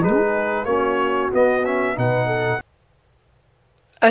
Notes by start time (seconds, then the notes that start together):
0.00 G#3 D#4 G#4 B4
0.64 A#3 C#4 F#4 C#5
1.31 B3 D#5
1.65 C#4 E5
1.94 B2 D#4 B4 F#5
2.26 A4